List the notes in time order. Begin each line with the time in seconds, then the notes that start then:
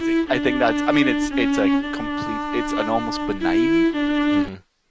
0.00 E4
0.27 D4
1.31 C#4
1.81 D4
3.40 E4
3.93 D4